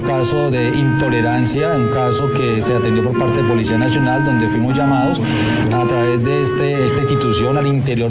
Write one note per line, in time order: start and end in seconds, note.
0.00 0.52 F4
0.52 1.55 D#4
1.55 2.58 G#4
2.60 3.11 F#4
3.11 3.63 F4
3.63 4.66 D#4
4.66 5.18 C#4
5.20 5.69 D#4
5.69 6.21 F4
6.21 6.71 F#4
6.71 7.74 G#4